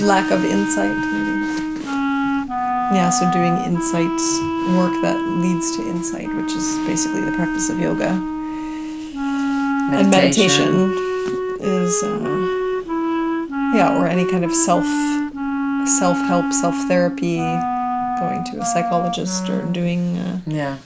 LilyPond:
\new Staff \with { instrumentName = "clarinet" } { \time 4/4 \tempo 4 = 97 dis'2. cis'4 | b2 e'2~ | e'2 dis'2~ | dis'2~ dis'8. cis'4~ cis'16~ |
cis'8. fis'2 gis'4 fis'16~ | fis'8. e'4 cis'4 fis'8 e'8 d'16~ | d'8. cis'2.~ cis'16 | b2 ais4 fis4 | }